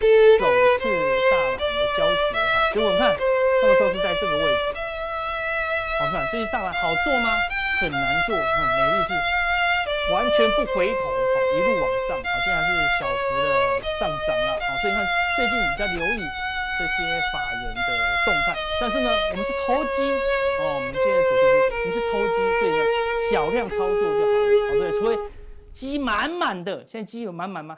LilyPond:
\new Staff \with { instrumentName = "violin" } { \time 4/4 \tempo 4 = 76 a'8 b'8 c''4 d''4 e''8 d''8 | c''4 d''4 e''2~ | e''8 f''4 g''8 f''8 e''4 f''8~ | f''8 d''4 c''2 f''8~ |
f''8 cis''4 dis''4 f''4. | fis''16 gis''16 fis''2 f''4 dis''8~ | dis''8 cis''2 c''4 ais'8~ | ais'2 gis'2 | }